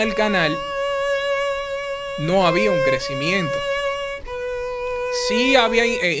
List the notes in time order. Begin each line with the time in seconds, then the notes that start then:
0.00 C#5
2.39 C5
2.99 C#5
4.26 B4